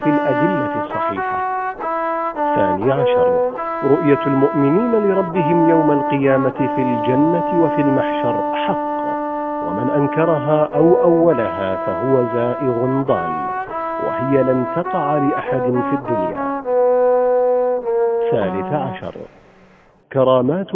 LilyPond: \new Staff \with { instrumentName = "trombone" } { \time 4/4 \tempo 4 = 101 d'4. e'8 fis'4 e'4 | d'8. cis'16 b4 e'2~ | e'4 d'4. cis'8 d'4~ | d'1~ |
d'2 b4 e'4~ | e'2 fis'4 e'4~ | e'4 fis'4 b8 cis'8 dis'8 cis'8 | b2 ais4 fis4 | }